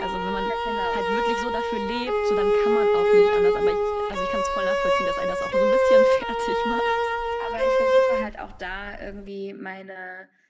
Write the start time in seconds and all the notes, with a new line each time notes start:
0.00 A#4
2.05 G#4
4.14 C#5
5.52 C5
6.20 A#4
7.58 C5